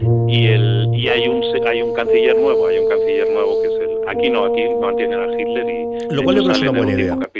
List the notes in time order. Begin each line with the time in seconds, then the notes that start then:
0.00 A#2
1.03 A#3
2.03 A3
4.12 A#3
6.21 C4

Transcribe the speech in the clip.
y el y hay un hay un canciller nuevo hay un canciller nuevo que es el aquí no aquí mantienen a Hitler y lo cual yo creo que es una buena idea.